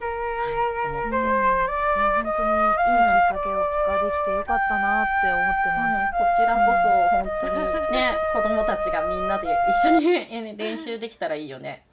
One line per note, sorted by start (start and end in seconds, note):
0.01 1.11 A#4
1.11 1.67 C5
1.67 2.22 D5
2.23 2.77 D#5
2.77 3.32 F5
3.33 4.44 D5
4.46 6.12 G5
6.12 7.23 F5
7.23 9.44 D#5
9.44 9.99 F5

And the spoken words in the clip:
はい思って、うん。いや本当にいいきっかけができてよかったなって思ってまうんす、こちらこそ本当にね、 子供たちがみんなで一緒にね練習できたらいいよね。